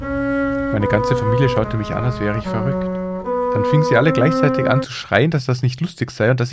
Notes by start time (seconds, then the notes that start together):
0.00 C#4
0.79 B3
1.62 G#3
2.44 F#3
3.23 B3
4.04 C4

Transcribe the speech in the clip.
Meine ganze Familie schaute mich an, als wäre ich verrückt. Dann fingen sie alle gleichzeitig an zu schreien, dass das nicht lustig sei und dass